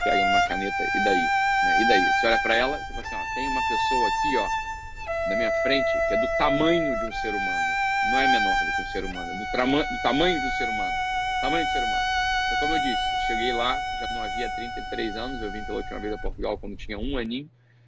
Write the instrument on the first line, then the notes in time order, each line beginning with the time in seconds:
violin
0.00 F5
0.49 G5
3.04 A5
5.06 E5
7.10 G5
9.14 F#5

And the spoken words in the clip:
pega numa caneta, e daí? Né? E daí? Você olha para ela, você fala assim, ó, tem uma pessoa aqui, ó, na minha frente, que é do tamanho de um ser humano. Não é menor do que um ser humano, é do, do tamanho de um ser humano. Tamanho de ser humano. Então, como eu disse, cheguei lá, já não havia 33 anos, eu vim pela última vez a Portugal quando tinha um aninho,